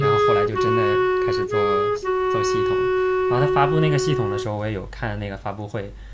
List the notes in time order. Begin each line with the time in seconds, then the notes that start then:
0.00 G#4
0.52 F#4
1.48 G#4
2.02 F#4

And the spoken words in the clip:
然后后来就真的开始做做系统。然后他发布那个系统的时候，我也有看那个发布会。